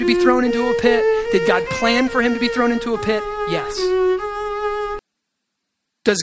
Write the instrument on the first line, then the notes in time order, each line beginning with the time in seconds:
viola
0.00 F4
0.44 A#4
0.83 A4
1.25 A#4
1.66 C5
2.07 A#4
2.94 G#4
3.77 F#4
4.18 G#4